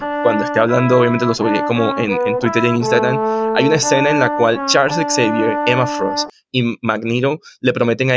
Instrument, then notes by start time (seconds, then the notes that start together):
trombone
0.00 D4
0.68 E4
1.42 D4
1.73 C#4
2.07 B3
2.44 E4
2.80 A3
3.82 D4
4.52 C#4
4.89 D4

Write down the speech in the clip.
cuando esté hablando, obviamente lo subiré como en, en, Twitter y en Instagram, hay una escena en la cual Charles Xavier, Emma Frost y Magneto le prometen a